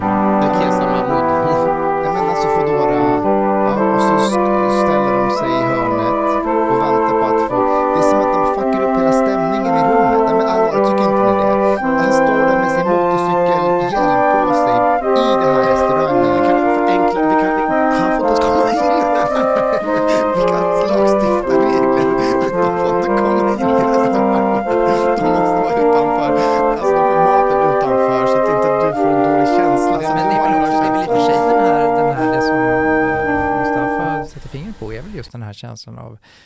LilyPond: <<
  \new Staff \with { instrumentName = "flute" } { \time 4/4 \tempo 4 = 56 g'2 a'4 b'8 c''8 | d''4 e''8 d''8 c''4 d''4 | e''4 f''8 e''8 d''4 g''4 | a''4 g''8 f''8 dis''4 f''4 |
g''4 f''4 dis''4 d''4 | c''2 f''2~ | f''4 g''4 dis''4 f''4 | g''4 f''4 g''2 | }
  \new Staff \with { instrumentName = "saxophone" } { \time 4/4 d'4 e'8 g'4 fis'8 g'8 a'8 | b'2 a'4 g'4~ | g'4 a'4 b'4 c''4~ | c''4 d''4 c''4. ais'8~ |
ais'8 dis''8 c''8 d''4 c''4 b'8 | g'4 a'8 ais'8 c''8 ais'8 c''8 a'8 | ais'8 c''8 d''4 c''4 ais'4~ | ais'1 | }
  \new Staff \with { instrumentName = "saxophone" } { \time 4/4 b2 d'4. e'8 | f'4 e'2 d'4 | c'2 g'4 c'4 | f'4 d'4 g'4 f'4 |
dis'4. d'8 c'8 dis'8 gis'8 g'16 f'16 | e'4 f'4 c'4 f'8 dis'8 | d'4 g'4. gis'8 g'8 f'8 | dis'4 d'4 dis'4 d'4 | }
  \new Staff \with { instrumentName = "bassoon" } { \time 4/4 g8 fis8 e4 d4 g4~ | g4 gis4 a4 b4 | c'4 a4 g4 e4 | f4 b4 c'4 d'4 |
dis'8 c'8 a8 b8 c'8 gis8 f8 g8 | c4 f8 g8 a8 g8 a8 f8 | ais8 a8 b4 c'4 d'4 | dis'4 ais4 dis2 | }
>>